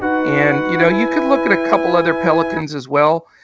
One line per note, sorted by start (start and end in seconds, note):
0.00 0.85 D#4
0.00 0.88 F#4
0.00 2.61 B4
0.00 0.87 F#5
0.85 2.59 E4
0.85 2.62 E4
0.85 2.61 G#5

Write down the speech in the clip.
and you know, you could look at a couple other Pelicans as well.